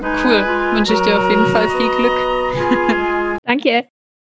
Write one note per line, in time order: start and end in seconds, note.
0.00 0.85 G#3
0.00 0.42 D#4
0.00 0.86 B4
0.00 0.84 G#5
0.44 0.85 F4
0.84 1.70 F#3
0.84 2.54 F#4
0.84 1.68 A#4
0.84 2.53 A#5
1.68 2.96 B3
1.68 2.52 D#5
2.54 3.38 F4
2.54 3.38 G#4
2.54 3.38 G#5
2.96 3.38 G#3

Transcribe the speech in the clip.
Cool. Wünsche ich dir auf jeden Fall viel Glück. Danke.